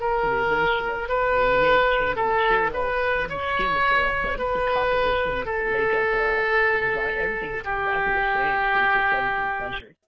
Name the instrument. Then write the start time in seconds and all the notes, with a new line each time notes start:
oboe
0.00 A#4
1.08 B4
2.15 A4
2.73 B4
3.29 C#5
4.38 B4
5.45 A4
7.64 G4